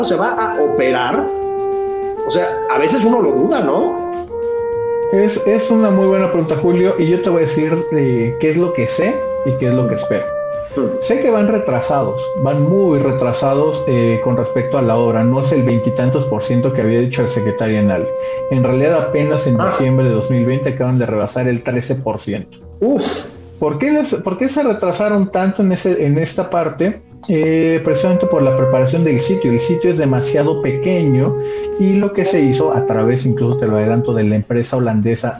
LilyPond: \new Staff \with { instrumentName = "horn" } { \time 4/4 \tempo 4 = 56 f'4 g'4 a'4 f'4 | ais'4 c''4 ais'2 | c''4 d''4 c''2~ | c''1 |
b'8 c''2. ais'8~ | ais'1~ | ais'2 c''4 ais'4 | gis'2 g'4 gis'4 | }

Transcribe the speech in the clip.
O sea, va a operar. O sea, a veces uno lo duda, ¿no? Es, es una muy buena pregunta, Julio, y yo te voy a decir eh, qué es lo que sé y qué es lo que espero. Sé que van retrasados, van muy retrasados eh, con respecto a la obra. No es el veintitantos por ciento que había dicho el secretario Enal. En realidad, apenas en ah. diciembre de 2020 acaban de rebasar el 13 por ciento. Uf. ¿Por qué, ¿Por qué se retrasaron tanto en, ese, en esta parte? Eh, precisamente por la preparación del sitio. El sitio es demasiado pequeño y lo que se hizo a través, incluso te lo adelanto, de la empresa holandesa